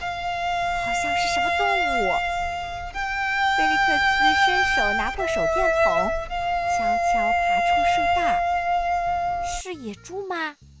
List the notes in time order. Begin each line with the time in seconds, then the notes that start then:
0.00 F5
2.93 G5
5.19 E5
6.28 F5